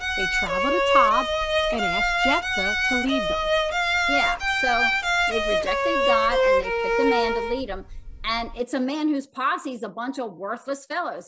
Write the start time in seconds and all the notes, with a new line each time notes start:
0.00 F#5
0.48 C#5
1.11 D#5
1.78 F5
2.41 F#5
3.09 D#5
3.71 F5
4.40 G5
5.03 F5
5.30 D#5
5.65 C#5
6.30 C5
6.63 A#4